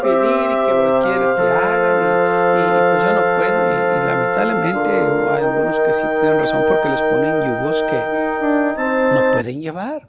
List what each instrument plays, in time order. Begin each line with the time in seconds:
0.00 bassoon C4, trombone G4, horn C5, clarinet E5
0.67 bassoon C3
1.01 clarinet F5
1.36 bassoon F3, trombone A4
4.71 bassoon D3, trombone F4, horn A#4
5.39 bassoon D#3, trombone D#4, clarinet G5
8.11 bassoon D#4
8.40 bassoon D4
8.76 bassoon C4, horn C5, clarinet A5